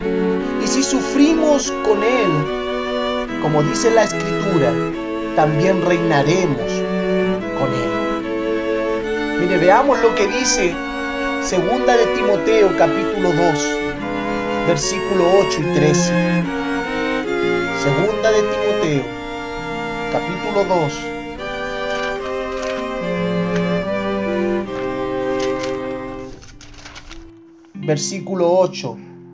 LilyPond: <<
  \new Staff \with { instrumentName = "violin" } { \time 4/4 \tempo 4 = 73 fis'2 cis''4 d''4 | e''2 cis''2 | d''4 e''4 cis''4 fis''4 | e''8 g''8 fis''4 d''4 e''4 |
fis''4 f''4 ais''4 gis''4 | fis''4 f''4 dis''4 f''4~ | f''2 g''4 dis''4 | d''2 c''2 | }
  \new Staff \with { instrumentName = "violin" } { \time 4/4 cis'2 fis'2 | e'4 gis'4 a'2~ | a'4 b'4 a'2 | b'4 cis''4 b'4. a'8~ |
a'4 b'4 cis''4 c''4 | ais'4 gis'8 ais'8 c''4 ais'4~ | ais'2 d''4 c''4~ | c''4 b'4 g'2 | }
  \new Staff \with { instrumentName = "viola" } { \time 4/4 a8 b8 cis'8 b8 cis'4 b4~ | b4 e'2. | fis'4 e'2 d'4~ | d'4 cis'4 fis'4 e'4 |
d'2 fis'4 f'8 dis'8 | cis'8 dis'8 f'8 g'8 gis'4 d'4~ | d'2 g'2 | gis'4 g'8 f'8 dis'2 | }
  \new Staff \with { instrumentName = "cello" } { \time 4/4 fis8 gis8 a4 ais4 b4 | gis4 e4 a4 gis4 | fis4 gis4 a4 d'4 | b4 ais4 b4 cis'4 |
d'4 gis4 a4 f4 | ais8 c'8 cis'4 gis4 ais4~ | ais2 b4 c'4 | f4 g4 c2 | }
>>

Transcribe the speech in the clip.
Y si sufrimos con Él, como dice la Escritura, también reinaremos con Él. Mire, veamos lo que dice Segunda de Timoteo capítulo 2, versículo 8 y 13. Segunda de Timoteo capítulo 2, versículo 8